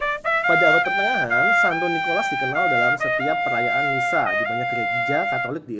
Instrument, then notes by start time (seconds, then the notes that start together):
trumpet
0.00 D5
0.24 E5
0.43 F5
0.84 G5
1.29 F5
1.70 G5
2.55 F5
2.99 D#5
3.19 F5
4.25 D#5
4.45 F5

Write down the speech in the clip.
pada abad pertengahan, Santo Nicholas dikenal dalam setiap perayaan misa di banyak gereja Katolik di